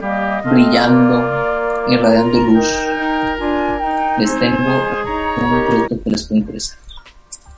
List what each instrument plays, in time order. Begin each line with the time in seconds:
0.00 bassoon G3, clarinet A#3, oboe G4, flute D#5
0.43 bassoon A3, clarinet C4, oboe F4
0.85 bassoon A#3, clarinet A#3, flute D5
2.10 clarinet F4, oboe A#4, flute A#5
2.53 bassoon D#3, clarinet D#4, flute G5
2.95 bassoon D#4
3.37 bassoon D4, clarinet F4, flute G#5
3.78 clarinet D#4, bassoon D#4, flute G5
4.22 bassoon C4, oboe C5, flute G#5
4.63 bassoon G#3, clarinet G#4
5.04 bassoon D#4, oboe C#5, flute A#5
5.48 bassoon D#3, clarinet G4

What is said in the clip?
brillando, irradiando luz, les tengo un producto que les puede interesar.